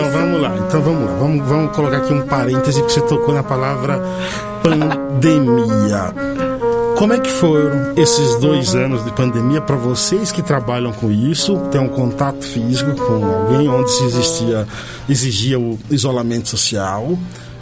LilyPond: \new Staff \with { instrumentName = "bassoon" } { \time 4/4 \tempo 4 = 132 cis'4 fis4 cis4 gis4 | c'4 cis'8 c'8 ais4. gis8~ | gis8 fis4 gis4 cis4 c'8 | ais8 c'8 gis8 cis'8 c'8 ais4 c'8~ |
c'8 cis'4 ais4 f8 fis8 gis8~ | gis1~ | gis4 cis2. | cis'8 b8 a4 b4 e4 | }